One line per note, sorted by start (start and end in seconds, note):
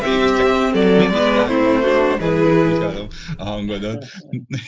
0.00 0.73 C4
0.00 1.12 C4
0.00 0.73 G4
0.00 0.72 E5
0.73 1.10 F#3
0.73 1.09 A4
0.73 1.47 D5
1.10 1.46 G#3
1.10 1.47 B3
1.10 1.48 B4
1.46 2.18 A3
1.46 1.83 C4
1.46 1.82 E4
1.46 2.19 C5
1.82 2.20 D4
1.82 2.18 F#4
2.19 2.92 E3
2.19 2.93 E4
2.19 2.93 G#4
2.19 2.92 B4